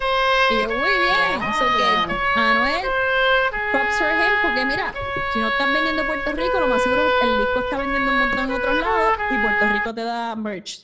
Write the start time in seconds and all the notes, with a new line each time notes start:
0.00 C5
0.68 C#5
1.40 D#5
2.08 C#5
2.82 C5
3.51 G#4
4.94 C#5
6.37 B4
7.77 C#5
8.48 B4
8.85 A4
9.17 G#4